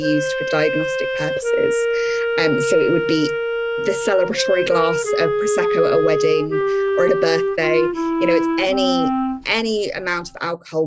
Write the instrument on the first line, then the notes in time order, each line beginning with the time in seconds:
clarinet
0.00 C5
1.42 A#4
4.33 C5
4.68 A#4
5.04 G#4
6.49 G4
7.59 F4
7.93 E4
8.66 C4